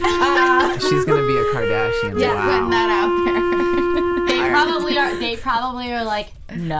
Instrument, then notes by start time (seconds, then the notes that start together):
clarinet
0.00 F4
0.78 F#4
1.05 G#4
1.57 A#4
2.12 G#4
2.38 F#4
2.65 F4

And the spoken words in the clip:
uh, She's gonna be a Kardashian. Yes, wow. Putting that out there. They probably are they probably are like, no.